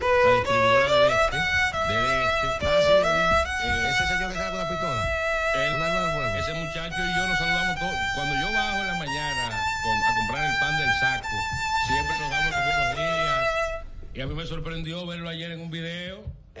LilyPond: \new Staff \with { instrumentName = "violin" } { \time 4/4 \tempo 4 = 139 b'4 cis''4 d''8 e''8 fis''4 | e''2 d''4 e''4 | fis''2 e''2~ | e''1 |
fis''2 g''2~ | g''4 ais''4 a''2 | g''2 a''2~ | a''8 g''8 f''4 e''2 | }